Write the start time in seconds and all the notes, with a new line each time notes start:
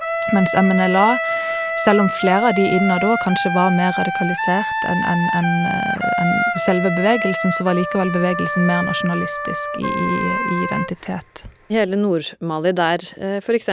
0.00 E5
2.18 F5
3.28 G5
4.37 A5
5.42 G5
6.00 F5
6.54 E5
7.65 D5
9.82 C5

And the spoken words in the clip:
Mens MNLA, selv om flere av de innad òg kanskje var mer radikalisert enn en, en, en eh, selve bevegelsen, så var likevel bevegelsen mer nasjonalistisk i, i, i identitet. I hele Nord-Mali, der eh, f.eks.